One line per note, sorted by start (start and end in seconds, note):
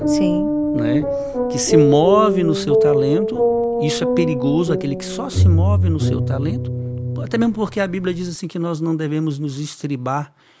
0.00 1.00 D4
1.01 1.33 C#4
1.33 1.67 B3
1.68 2.02 A3
2.02 2.68 G3
2.68 3.34 A3
3.35 4.00 A#3
4.00 4.65 B3
4.65 5.32 F#3
5.33 5.99 F#2
5.99 7.32 B2